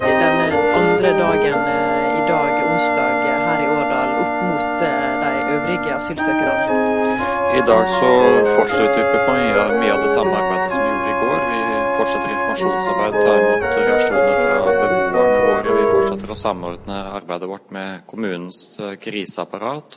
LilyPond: <<
  \new Staff \with { instrumentName = "trumpet" } { \time 4/4 \tempo 4 = 119 dis''4 f''4 g''4 f''4~ | f''1~ | f''1~ | f''16 g''4 gis''2 ais''8.~ |
ais''16 gis''8 fis''8 f''2 fis''8.~ | fis''16 ais''4 gis''2~ gis''8.~ | gis''4 ais''4 gis''4 fis''4 | f''4 fis''4 dis''4 cis''4 | }
  \new Staff \with { instrumentName = "horn" } { \time 4/4 g'4 ais'2.~ | ais'1~ | ais'1~ | ais'4~ ais'16 gis'4 cis''4.~ cis''16~ |
cis''16 c''4 cis''2~ cis''8.~ | cis''1~ | cis''2 c''4 cis''8 dis''8 | cis''2 b'4 ais'4 | }
  \new Staff \with { instrumentName = "trombone" } { \time 4/4 dis'4 d'4 dis'4 d'4~ | d'1~ | d'1~ | d'16 dis'2 f'4 fis'8 f'16~ |
f'16 dis'4 gis'2 cis'8.~ | cis'16 fis'4 f'2~ f'8.~ | f'4 fis'8 f'8 dis'4 ais'4 | gis'4 fis'2 e'4 | }
  \new Staff \with { instrumentName = "tuba" } { \time 4/4 c'4 ais8 gis8 g8 gis8 ais4~ | ais1~ | ais1~ | ais16 dis'8 cis'8 c'4 cis'4 fis8.~ |
fis16 gis4 cis'4. b8 ais8 gis16~ | gis16 fis4 cis'2~ cis'8.~ | cis'4 fis4 gis4 ais8 b8 | cis'8 b8 ais8 fis8 b8 ais8 gis8 g8 | }
>>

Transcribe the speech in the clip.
denne andre dagen i dag, onsdag, her i Årdal, opp mot de øvrige asylsøkerne? I dag så fortsetter vi på mye, mye, av det samme arbeidet som vi gjorde i går. Vi fortsetter informasjonsarbeid, tar imot reaksjoner fra beboerne våre. Vi fortsetter å samordne arbeidet vårt med kommunens eh, kriseapparat.